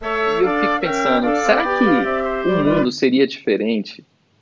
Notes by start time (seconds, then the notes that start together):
0.01 A3 A4 C#5 E5
0.42 D4 D5 F5
0.80 C#4 A#4 E5 G5
1.22 D4 A4 D5 F5
1.44 C4
1.62 B3 G4 G5
1.85 F5
2.03 C4 E5
2.24 C5
2.45 G3 D5
2.64 F4 B4